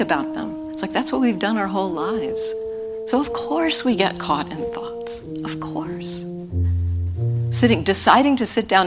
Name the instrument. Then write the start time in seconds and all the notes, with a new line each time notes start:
tuba
0.00 D#4
1.93 A3
3.24 A#3
3.90 F3
4.55 A#3
5.23 D#3
5.83 F3
6.49 F2
7.16 A#2